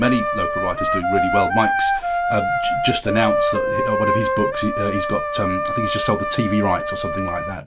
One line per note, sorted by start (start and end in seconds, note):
0.00 0.75 D5
0.75 1.00 D#5
1.01 1.49 F5
1.49 2.00 G5
2.01 3.01 F5
3.04 3.53 D5
3.53 4.51 C5
4.51 7.54 D5